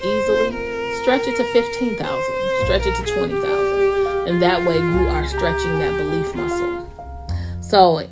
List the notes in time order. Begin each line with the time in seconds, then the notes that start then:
0.00 C5
0.50 A#4
2.03 C5
2.78 A#4
3.04 G#4
3.30 G4
4.29 F4
5.31 G4
6.35 F4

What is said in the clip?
easily, stretch it to 15,000, stretch it to 20,000. And that way you are stretching that belief muscle. So